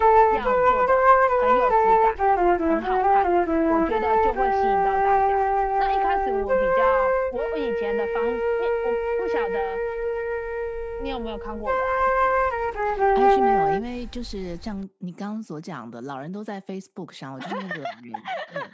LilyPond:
\new Staff \with { instrumentName = "flute" } { \time 4/4 \tempo 4 = 139 a'4 b'4 c''4 b'4 | a'4 g'8 f'8 e'8 fis'8 g'8 f'8 | e'4 a'4 g'2~ | g'2. c''4~ |
c''4 ais'2.~ | ais'1~ | ais'2. c''4~ | c''4 ais'8 gis'8 g'2 | }